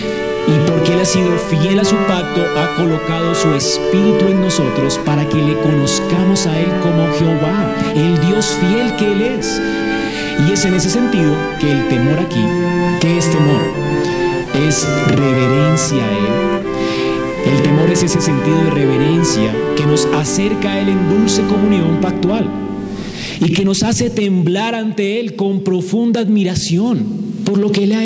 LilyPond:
<<
  \new Staff \with { instrumentName = "violin" } { \time 4/4 \tempo 4 = 83 d''2~ d''8 e''8 fis''4 | e''4 d''2 cis''4~ | cis''4 d''4 e''4 fis''4~ | fis''4 g''4 fis''4 g''4~ |
g''4 a''4 ais''4 a''4 | g''8 f''8 e''4 d''4 c''4~ | c''4 b'4 a'8 b'16 c''16 a'4 | g'1 | }
  \new Staff \with { instrumentName = "violin" } { \time 4/4 a'4 b'4. cis''8 d''4 | cis''4 a'4 b'4 a'4~ | a'1~ | a'2. g'4 |
c''1 | d''4 c''4 b'4 g'4 | a'4 g'2 fis'4 | d'1 | }
  \new Staff \with { instrumentName = "viola" } { \time 4/4 fis'2 g'4 a'4~ | a'8 g'8 fis'4 e'2~ | e'4 d'4. cis'8 d'4~ | d'4 e'4 d'2 |
e'4 f'4 g'4 f'4 | g'2~ g'8 f'8 e'4 | d'2 e'4 d'8 c'8 | b1 | }
  \new Staff \with { instrumentName = "cello" } { \time 4/4 d'8 cis'8 b8 a8 g4 d4 | a4 d4 gis4 a4 | g4 fis8 d8 a4 d4~ | d4 cis'4 d'4 b4 |
c'4 f4 e4 d8 c8 | b,4 c4 g4 c4 | fis4 g4 c4 d4 | g,1 | }
>>